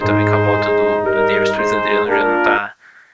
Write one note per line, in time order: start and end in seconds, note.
0.00 0.53 G#2
0.00 2.07 D#4
0.00 1.04 G#4
0.00 1.04 C5
0.53 1.03 G#3
1.03 1.55 G3
1.03 1.56 A#4
1.03 1.57 A#4
1.57 2.06 G#3
1.57 2.08 G#4
1.57 2.09 C5
2.06 2.58 A#3
2.06 2.58 D4
2.06 2.21 G4
2.06 2.58 A#4
2.22 2.58 F4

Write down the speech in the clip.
também com a volta do, do Davidson, o Adriano já não está